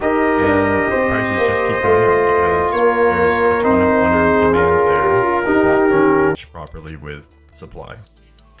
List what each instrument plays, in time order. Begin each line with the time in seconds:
0.00 tuba D#4, trombone G4, horn A#4, trumpet D#5
0.43 tuba D4
0.90 tuba C4, horn C5
1.37 tuba A#3
1.81 tuba A3, trombone F4
2.71 tuba A#3, horn A#4, trumpet C#5
3.62 tuba C4, trombone D#4, trumpet C5
4.11 horn G#4
4.52 tuba C#4, trombone F4, trumpet A#4
5.00 horn G4
5.23 horn F4
5.45 trombone D#4, tuba D#4, horn G4
5.90 tuba D#3, trombone C#4